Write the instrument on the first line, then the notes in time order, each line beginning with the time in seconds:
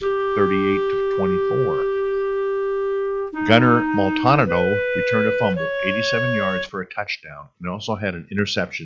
clarinet
0.01 G4
3.32 D#4
4.45 B4
5.56 C#5